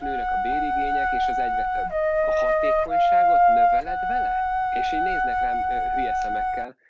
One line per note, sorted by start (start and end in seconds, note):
0.00 1.90 F#5
1.90 2.85 D#5
2.87 3.82 F5
3.84 6.65 F#5